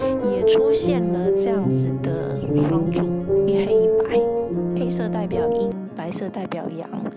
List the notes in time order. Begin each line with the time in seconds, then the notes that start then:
0.00 C4
0.20 B3
0.40 A3
0.83 F3
1.23 G3
1.63 C3
2.01 C#3
2.47 D3
2.66 E3
2.86 F3
3.27 G3
3.67 A3
4.11 A#3
4.49 F3
5.32 A#3